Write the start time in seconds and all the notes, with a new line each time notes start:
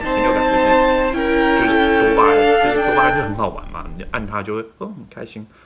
0.00 C4 D#4 C5 A5
1.11 C#4 E4 A#4 G5
1.66 A4
2.21 D4 F5
2.76 G5